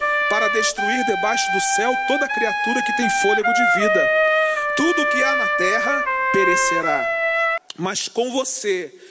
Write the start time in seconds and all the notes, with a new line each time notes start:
0.00 D5
0.76 G5
2.28 G#5
3.02 G5
3.43 F5
3.79 D#5
4.55 D5
6.06 C5
6.82 E5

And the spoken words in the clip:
para destruir debaixo do céu toda criatura que tem fôlego de vida. Tudo o que há na terra perecerá, mas com você